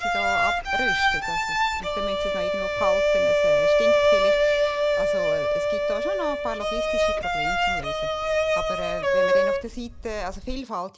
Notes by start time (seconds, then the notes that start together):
0.00 F5
0.64 G5
1.21 A5
1.83 D5
6.60 D#5
7.22 F5
7.83 D#5
9.02 C#5